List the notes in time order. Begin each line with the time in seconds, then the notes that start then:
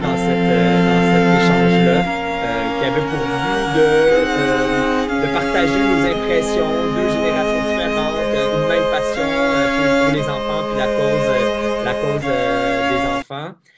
0.00 F3 C4 A4 F5
2.04 A#3 C#4 A#4
3.06 F#5
4.08 C4 D#4 G#4
5.08 C#4 F5
6.10 G#3 C4 D#5
8.13 G#4 C5
9.14 C#4 C#5 F5
10.15 G#3 C5 D#5
12.21 C#4 C#5 F5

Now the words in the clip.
dans, cette, dans cet échange-là, qui avait pour but de, de partager nos impressions, deux générations différentes, une même passion pour, pour les enfants, puis la cause, la cause des enfants.